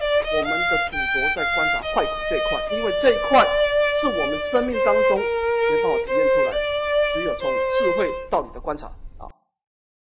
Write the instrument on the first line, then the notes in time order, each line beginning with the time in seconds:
violin
0.00 D5
0.24 D#5
0.44 F5
0.92 G5
1.37 F5
1.82 D#5
2.69 D5
4.73 C5
5.16 A#4
6.07 C5
6.51 D5
7.39 C5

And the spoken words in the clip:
我们的主着在观察坏苦这一块，因为这一块是我们生命当中没办法体验出来的，只有从智慧道理的观察啊。